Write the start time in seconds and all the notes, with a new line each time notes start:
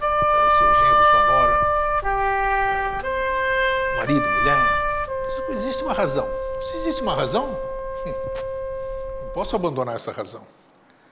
0.00 D5
2.02 G4
3.03 C5
4.05 D5
5.07 C5